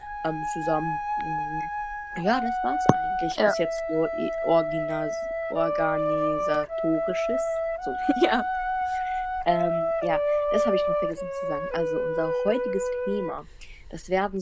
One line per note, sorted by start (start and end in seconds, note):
0.00 2.22 G#5
2.22 3.33 F#5
3.35 5.54 E5
5.54 6.65 D5
6.68 7.77 E5
7.77 9.43 F#5
9.46 10.01 E5
10.01 11.12 D5
11.15 11.70 C#5
11.70 13.37 B4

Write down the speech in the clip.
ähm, zusammen. Mm, ja, das war's eigentlich. Ja. Ist jetzt so organisatorisches. So. Ja. Ähm, ja, das habe ich noch vergessen zu sagen. Also unser heutiges Thema, das werden